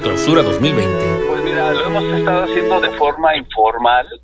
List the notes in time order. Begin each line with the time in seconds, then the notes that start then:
0.00 C#3 E4 G#4 E5
0.32 D5
0.60 F#3 F#4 A4 C#5
0.90 E3
1.20 D3 B4
1.82 E3 E4 G#4
2.43 A3 A4 C#5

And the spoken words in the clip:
clausura 2020. Pues mira, lo hemos estado haciendo de forma informal,